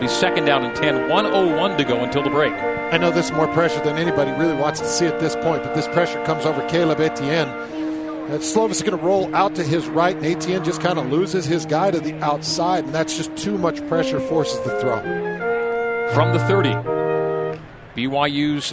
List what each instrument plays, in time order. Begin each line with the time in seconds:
0.00 tuba A#3, trombone D4, horn F4, trumpet A#4
0.74 trombone D#4, tuba D#4, horn G4
1.10 trombone C4, horn A4
1.47 tuba A#3, trombone D4, horn A#4, trumpet F5
1.84 tuba C4, trombone D#4
2.17 tuba D4, trombone F4
2.57 tuba A#3, trombone D4
2.94 tuba C4, trombone D#4
3.31 tuba D4, trombone F4
3.65 tuba A#3, trombone D4
4.03 tuba G3, trombone D#4, trumpet G5
4.38 tuba D#3
4.78 tuba A#3, trombone D4, trumpet F5
7.68 tuba D#4, trombone D#4, trumpet G5
9.17 tuba D#3
12.47 tuba D#4
13.57 tuba D4
13.90 tuba C4, horn C5
14.28 tuba A#3
14.63 tuba G#3, trumpet F5
15.03 tuba F3, horn G#4, trumpet G5
15.23 trumpet G#5
15.37 tuba A#3, horn A#4, trumpet F5
16.10 tuba A#2, trombone D4
16.46 horn G#4
16.83 tuba D#3, trombone A#3, horn G4, trumpet D#5